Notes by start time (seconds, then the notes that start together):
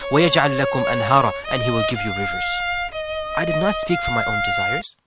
0.00 C#5
1.44 D#5
1.94 F5
2.92 D#5
3.88 F5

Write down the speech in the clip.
وَيَجْعَلْ لَكُمْ أَنْهَارًا And He will give you rivers. I did not speak from my own desires.